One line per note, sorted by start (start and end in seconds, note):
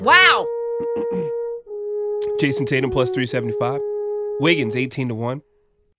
0.00 1.64 A#4
1.66 2.72 G#4
2.72 3.27 F#4
3.27 4.91 G#4